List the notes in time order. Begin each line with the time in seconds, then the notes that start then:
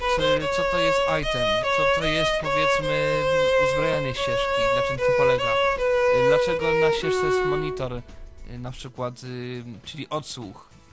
0.00 B4
0.19 C5
0.40 C#5
1.22 D#5
1.63 C#5
2.01 D#5
2.44 C#5
2.81 C5
4.15 C#5
4.97 B4
5.38 C#5
5.78 B4
6.59 A#4
7.02 F#4